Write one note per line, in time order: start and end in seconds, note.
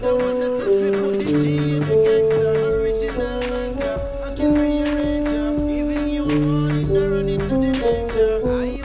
0.02 0.64 B3
0.64 1.25 G3
1.25 1.87 D3
1.87 3.12 A3
3.15 3.74 B3
3.74 4.37 C#4
4.39 6.24 D4
6.24 6.87 D3
6.87 7.49 G3
7.49 7.80 C4
7.81 8.12 A#3
8.14 8.42 A3
8.42 8.73 B3